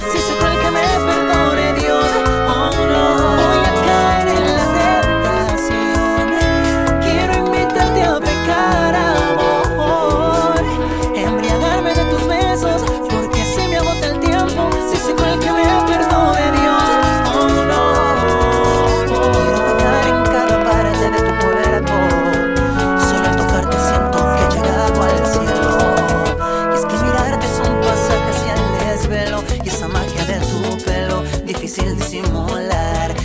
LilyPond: <<
  \new Staff \with { instrumentName = "flute" } { \time 4/4 \tempo 4 = 66 dis''4 e''4 fis''4 e''8 dis''8 | e''4 dis''4 cis''4 e''4 | fis''4 gis''2 fis''4~ | fis''1~ |
fis''4 gis''8 fis''8 gis''4 e''4~ | e''4 dis''4 e''4 cis''4~ | cis''8 b'8 a'4 b'4 cis''4 | b'2 a'2 | }
  \new Staff \with { instrumentName = "oboe" } { \time 4/4 c''4 cis''4 dis''4 cis''4~ | cis''4 c''4 gis'2 | b'1~ | b'1~ |
b'2 dis''4 cis''4~ | cis''4 b'2 a'4 | gis'4 fis'4 e'8 d'8 cis'4 | fis'4 e'8 d'8 cis'2 | }
  \new Staff \with { instrumentName = "clarinet" } { \time 4/4 gis'2 a'4 gis'4 | a'8 fis'8 dis'8 e'16 fis'16 e'2 | dis'4 e'2 dis'4~ | dis'2.~ dis'8 e'8 |
fis'8 dis'8 e'4 dis'4 gis'4 | fis'2 e'4. fis'8 | cis'2 b4 a4~ | a4 gis4 e2 | }
  \new Staff \with { instrumentName = "bassoon" } { \time 4/4 gis4 cis'4 c'4 cis'4 | fis4 gis4 cis4 cis'4 | b8 a8 gis8 fis8 e4 b4~ | b2.~ b8 cis'8 |
dis'8 b8 e'8 dis'8 cis'8 c'8 cis'8 b8 | ais4 b8 a8 gis4 a4 | f4 fis4 gis4 a4 | d4 e4 a,2 | }
>>